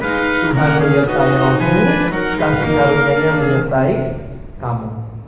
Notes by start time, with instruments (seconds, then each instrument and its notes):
0.00 double bass G#3, viola D#4, trumpet B4, oboe F5
0.53 double bass A#3, viola C#4, trumpet A#4, oboe F#5
0.80 trumpet G#4, oboe F5
1.06 double bass B3, viola D#4, trumpet F#4, oboe D#5
1.59 double bass F3, trumpet B4, oboe G#5
1.85 viola D4
2.09 double bass F#3, viola D#4, trumpet A#4, oboe F#5
2.35 double bass G#3, trumpet B4, oboe F5
2.63 double bass A#3, trumpet A#4
3.15 viola D4
3.40 trumpet G#4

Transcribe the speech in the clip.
Tuhan menyertai rohmu, kasih karunia-Nya menyertai kamu.